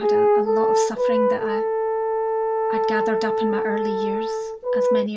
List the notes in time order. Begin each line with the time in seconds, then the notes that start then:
0.00 G#4
0.45 A4
0.95 B4
1.38 A4
4.63 B4